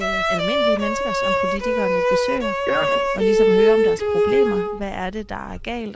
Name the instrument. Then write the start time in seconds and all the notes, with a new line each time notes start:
violin
0.00 E5
0.39 D5
0.79 C#5
1.60 B4
2.40 C#5
3.18 A4
3.99 G#4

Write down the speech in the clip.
øh, almindelige mennesker, som politikerne besøger, Ja, og ligesom høre om deres problemer. Hvad er det, der er galt?